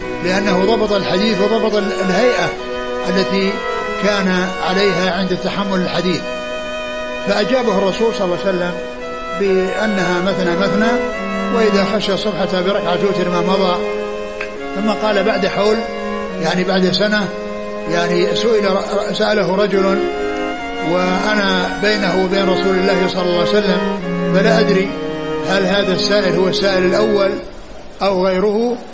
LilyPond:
<<
  \new Staff \with { instrumentName = "violin" } { \time 4/4 \tempo 4 = 70 b'4 dis''4 fis''4 dis''4 | e''4 fis''4 dis''2~ | dis''2~ dis''8 e''8 fis''4 | e''2 dis''2~ |
dis''4 f''2 dis''4~ | dis''2. f''4~ | f''4 fis''4 f''4 dis''4 | cis''4 dis''2 cis''4 | }
  \new Staff \with { instrumentName = "violin" } { \time 4/4 fis'4 b'4 cis''4 b'4~ | b'4 cis''4 b'2~ | b'2. cis''4 | b'4 cis''4 c''2~ |
c''4 cis''2. | c''2. gis'4 | ais'2 gis'8 ais'8 c''8 ais'8 | gis'4 ais'4 gis'2 | }
  \new Staff \with { instrumentName = "viola" } { \time 4/4 dis'4 fis'2. | gis'4 fis'2.~ | fis'1 | b4 ais4 gis'2~ |
gis'2 ais'2 | gis'2~ gis'8 fis'8 f'8 dis'8 | cis'4. dis'8 f'8 g'8 gis'4 | cis'2 c'4 f'4 | }
  \new Staff \with { instrumentName = "cello" } { \time 4/4 b,4 b4 ais4 b4 | ais8 gis8 ais4 b2~ | b2. ais4 | gis4 g4 gis2~ |
gis4 cis'8 c'8 ais8 gis8 fis4 | gis2. cis'8 c'8 | ais8 gis8 ais8 c'8 cis'4 gis8 g8 | f4 dis4 gis4 cis4 | }
>>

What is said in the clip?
لأنه ضبط الحديث وضبط الهيئة التي كان عليها عند تحمل الحديث. فأجابه الرسول صلى الله عليه وسلم بأنها مثنى مثنى وإذا خشي الصبح بركعة توتر ما مضى. ثم قال بعد حول يعني بعد سنة يعني سئل سأله رجل وأنا بينه وبين رسول الله صلى الله عليه وسلم فلا أدري هل هذا السائل هو السائل الأول أو غيره